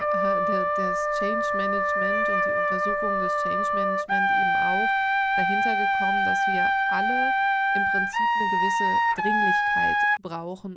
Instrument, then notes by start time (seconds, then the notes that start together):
trumpet
0.00 D5
4.08 G5
8.13 A#5
9.17 G#5